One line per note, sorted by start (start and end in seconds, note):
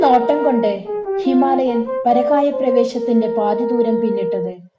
0.00 0.81 A#4
0.84 1.04 G#4
1.04 1.24 G4
1.24 1.65 F4
1.66 1.85 A#4
1.85 2.06 C5
2.08 2.49 D5
2.50 2.91 C5
2.91 4.54 A#4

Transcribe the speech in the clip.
നോട്ടം കൊണ്ട് ഹിമാലയൻ പരകായ പ്രവേശത്തിന്റെ പാതി ദൂരം പിന്നിട്ടത്